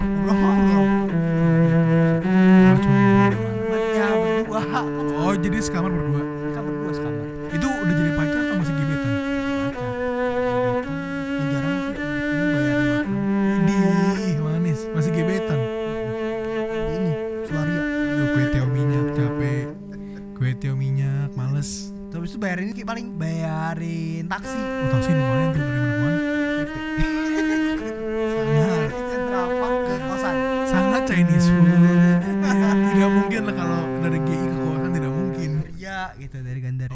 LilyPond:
\new Staff \with { instrumentName = "cello" } { \time 4/4 \tempo 4 = 54 g4 e4 fis8 g8 a4 | d2~ d8. d'4 cis'16~ | cis'8. b4 cis'4 d'4 g16~ | g8. a2. d'16~ |
d'8. d4 g2~ g16~ | g2 c'4 d'4 | dis'4 a4 b4 c'4 | f4 g4 c2 | }